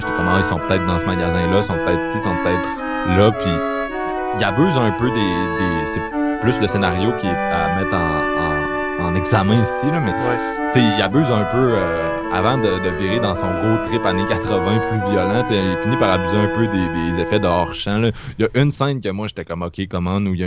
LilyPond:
<<
  \new Staff \with { instrumentName = "flute" } { \time 4/4 \tempo 4 = 108 b'4 e''4 fis''4 gis''4 | a''4 gis''8 fis''8 e''4 fis''4 | gis''4 a''2 fis''4~ | fis''4 g''4 a''2~ |
a''4 g''2 fis''4 | e''4 d''4 cis''4. d''8 | e''4 cis''4 fis''2 | gis''1 | }
  \new Staff \with { instrumentName = "oboe" } { \time 4/4 fis'4 b'2. | cis''4 dis''4 cis''4. b'8~ | b'4 cis''2 a'4 | d''1~ |
d''2 a'2 | b'4 gis'4 a'2 | b'4 a'4 cis''4 b'4~ | b'1 | }
  \new Staff \with { instrumentName = "clarinet" } { \time 4/4 dis'4 e'4. dis'8 e'4~ | e'4 dis'4 gis'4 fis'4 | e'2. d'8 e'8 | fis'4 b'4 fis'2~ |
fis'2 e'4 d'4 | b4 e'2 fis'4 | e'2. dis'4 | e'1 | }
  \new Staff \with { instrumentName = "bassoon" } { \time 4/4 a4 gis8 e8 b4 e4 | cis'4 c'4 cis'4 dis'4 | e'4 a2 d'8 cis'8 | b8 a8 g4 d'2~ |
d'4 b4 cis'4 d'4 | gis4 e4 a4 gis8 fis8 | gis4 a4 ais4 b4 | e1 | }
>>